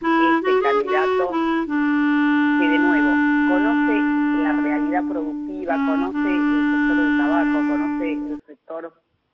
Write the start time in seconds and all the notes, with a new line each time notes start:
0.01 E4
0.42 F#4
0.61 G#4
0.84 F#4
1.29 E4
1.66 D4
5.67 C#4
6.10 D4